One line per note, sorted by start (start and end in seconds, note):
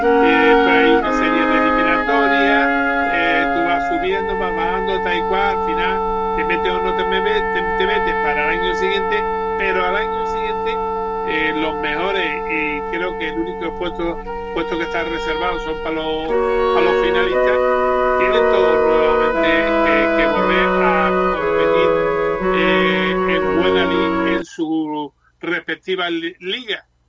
0.00 1.02 A#3
0.00 1.02 C#4
0.00 1.01 A#4
0.00 1.01 F#5
1.01 2.05 C4
1.01 2.03 D#4
1.01 4.06 G#4
1.01 2.03 D#5
2.03 16.26 C#4
2.03 3.07 C#4
2.03 4.08 F5
3.07 4.07 C#3
4.07 16.26 F#3
4.07 14.25 A4
4.07 17.30 F#5
14.25 16.28 A#4
16.26 17.28 A#3
16.26 19.32 F#4
16.26 17.30 C#5
17.30 18.32 B3
17.30 23.40 B4
17.30 19.33 D#5
18.32 19.33 A#3
19.32 20.35 G#3
19.32 20.34 E4
19.32 20.34 E5
20.34 21.36 F#3
20.34 21.37 F#4
20.34 21.35 D#5
21.35 22.39 E3
21.35 22.39 G#4
21.35 24.40 C#5
22.39 23.41 F#3
22.39 23.89 F#4
23.40 24.42 F#2
23.40 24.42 A#4
23.89 24.40 E4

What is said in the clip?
eh, después hay una serie de eliminatorias, eh, tú vas subiendo, vas bajando, tal y cual, al final te metes o no te, metes, te, para el año siguiente, pero al año siguiente eh, los mejores y creo que el único puesto, puesto que está reservado son para los, para los finalistas, tienen todos nuevamente que, que volver a competir eh, en buena li en su respectiva li- liga.